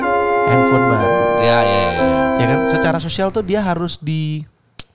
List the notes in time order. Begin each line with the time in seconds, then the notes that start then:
0.00 C#4 F4 G#4 F5
0.50 C4
0.98 A#3 D5 G5
1.96 C4 E4 C5
2.44 A#4